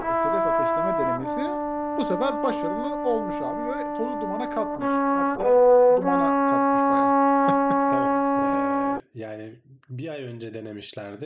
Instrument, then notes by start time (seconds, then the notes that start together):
trombone
0.00 E4
1.20 D4
4.79 C#4
5.41 B3
6.01 C#4